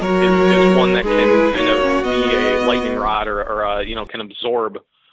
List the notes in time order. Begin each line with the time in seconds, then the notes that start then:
0.00 F#3 F#4 A#4 C#5
1.00 G#3 D#4 G#4 B4
1.31 E4
1.54 A#3 D#4 F#4 C#5
1.81 C#4
2.03 B3 D#5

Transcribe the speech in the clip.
is is one that can kind of be a lightning rod or, or uh, you know can absorb